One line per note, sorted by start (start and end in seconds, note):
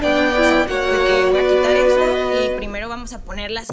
0.00 0.66 B3
0.00 0.33 D4
0.00 0.67 D5
0.00 0.66 G5
0.37 0.66 E4
0.66 1.31 A#3
0.66 2.62 F#4
0.66 1.34 C#5
0.66 1.32 F#5
1.32 2.62 B3
1.32 2.64 B4
1.32 1.96 D5
1.96 2.61 D#5